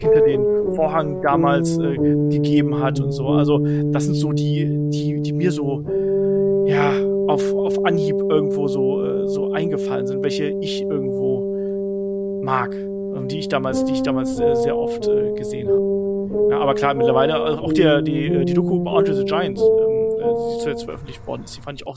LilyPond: \new Staff \with { instrumentName = "tuba" } { \time 4/4 \tempo 4 = 92 a8 gis8 fis4 e4 d4~ | d8 cis8 d2.~ | d4 g2.~ | g1~ |
g1~ | g4 c'4 ais4 gis4 | g4 gis4 ais4 dis4 | f4 g4 a4 ais4 | }